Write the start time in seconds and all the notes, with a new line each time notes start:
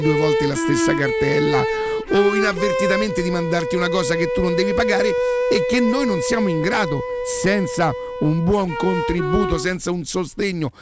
0.00 A4
0.54 E4
1.02 A4
2.08 G4
2.56 C5
3.06 B4
8.67 A#4
9.17 F#4